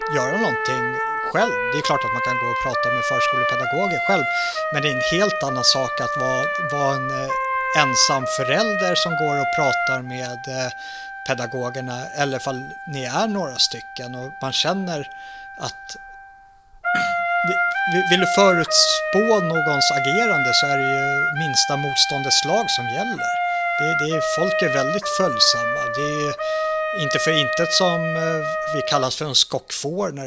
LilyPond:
\new Staff \with { instrumentName = "trumpet" } { \time 4/4 \tempo 4 = 66 a'4. b'8 c''4 d''4 | f''4 dis''4 d''2 | c''4 dis''4 f''4 g''4~ | g''1~ |
g''2~ g''8 f''4 g''8 | f''8 dis''4 f''2 g''8~ | g''4. f''4 dis''4 d''8~ | d''4 dis''2. | }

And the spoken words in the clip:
göra någonting själv. Det är klart att man kan gå och prata med förskolepedagoger själv, men det är en helt annan sak att vara, vara en eh, ensam förälder som går och pratar med eh, pedagogerna eller fall ni är några stycken och man känner att vill du förutspå någons agerande så är det ju minsta motståndets lag som gäller. Det, det är, folk är väldigt följsamma. Det är inte för intet som eh, vi kallas för en skockfår när